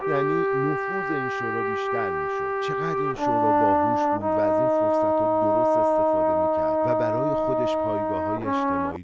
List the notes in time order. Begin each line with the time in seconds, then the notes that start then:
0.00 G4
3.16 D4
4.20 D#4
8.42 C#4